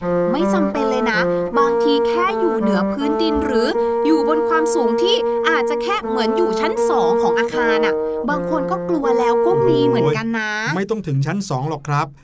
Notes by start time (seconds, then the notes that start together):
0.01 F3
0.38 G3
0.73 A3
1.13 F3
1.52 A#3
2.26 A3
2.59 G3
2.99 A3
3.72 A#3
6.01 A3
6.74 A#3
7.50 D#3
8.28 F3
9.01 A#3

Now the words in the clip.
ไม่จำเป็นเลยนะบางทีแค่อยู่เหนือพื้นดินหรืออยู่บนความสูงที่อาจจะแค่เหมือนอยู่ชั้นสองของอาคารอะ่ะ บางคนก็กลัวแล้วก็มีเหมือนกันนะ ไม่ต้องถึงชั้น2หรอกครับ